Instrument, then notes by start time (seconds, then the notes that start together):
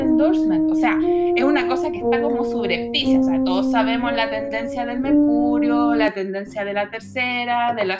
tuba
0.00 D#4
1.01 F4
2.01 A#3
3.04 C4
4.02 C#4
5.07 D4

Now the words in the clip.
endorsement. O sea, es una cosa que está como subrepticia. O sea, todos sabemos la tendencia del Mercurio, la tendencia de la tercera, de la